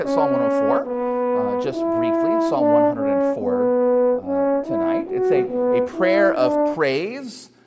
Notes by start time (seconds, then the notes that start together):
0.02 C#4
0.84 B3
1.71 E4
2.55 D4
2.94 C#4
3.39 B3
4.21 C#4
4.62 E4
5.06 F#4
5.47 B3
5.93 E4
6.35 D4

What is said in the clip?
at Psalm 104 uh, just briefly. Psalm 104 uh, tonight. It's a, a prayer of praise